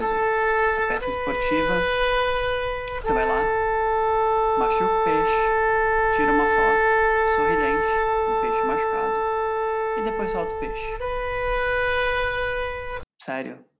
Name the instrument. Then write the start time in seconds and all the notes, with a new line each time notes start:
oboe
0.00 A4
1.01 B4
3.03 A4
10.99 B4